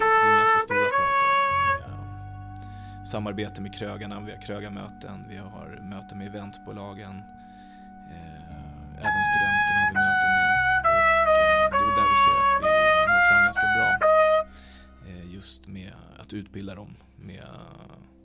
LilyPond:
\new Staff \with { instrumentName = "trumpet" } { \time 4/4 \tempo 4 = 133 a'4. b'8 cis''2 | fis''1~ | fis''1~ | fis''1~ |
fis''1 | gis''2 fis''2 | e''4 dis''4 cis''2 | dis''4 f''4 fis''4 dis''4 | }